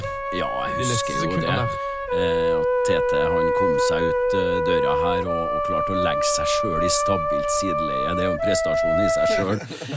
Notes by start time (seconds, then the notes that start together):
0.00 C#5
2.08 B4
5.24 D5
8.38 E5